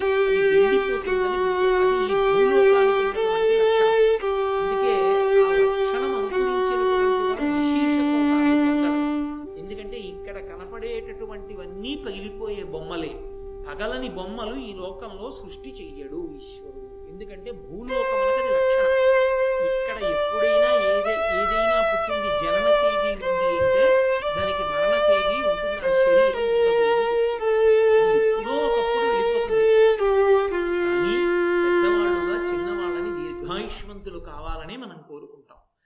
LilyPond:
\new Staff \with { instrumentName = "violin" } { \time 4/4 \tempo 4 = 57 g'4 fis'4 g'4 a'4 | g'2 fis'4 d'4~ | d'4 g'2.~ | g'1~ |
g'4 c''2 d''4 | e''4 d''4 c''4 d''4~ | d''8 c''8 ais'4 a'4 ais'4 | a'8 g'8 f'2. | }